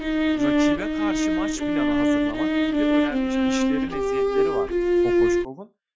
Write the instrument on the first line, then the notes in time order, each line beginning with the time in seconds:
viola
0.00 D#4
0.38 D4
0.79 D#4
1.58 D4
2.33 D#4
2.72 D4
3.10 C4
3.90 G4
4.69 F4